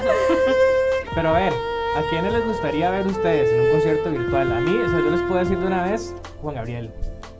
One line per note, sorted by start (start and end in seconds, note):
0.00 1.03 C5
1.06 3.11 A#4
3.11 4.13 A4
4.13 6.20 F4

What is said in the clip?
Pero a ver, ¿a quiénes les gustaría ver ustedes en un concierto virtual? A mí, o sea, yo les puedo decir de una vez, Juan Gabriel.